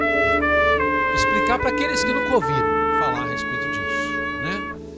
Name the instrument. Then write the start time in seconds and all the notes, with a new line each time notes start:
trumpet
0.00 E5
0.41 D5
0.78 C5
1.59 B4
2.40 A4
3.15 C#5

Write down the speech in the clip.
É, explicar para aqueles que nunca ouviram falar a respeito disso, né?